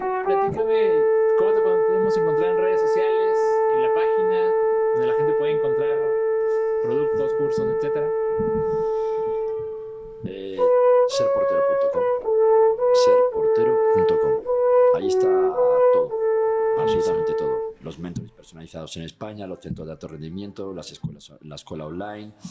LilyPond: \new Staff \with { instrumentName = "horn" } { \time 4/4 \tempo 4 = 108 fis'8 g'8 a'2.~ | a'1~ | a'1~ | a'1~ |
a'2. b'4 | cis''4. b'8 a'4 b'4 | a'2 b'4 fis'4 | b'4 a'2. | }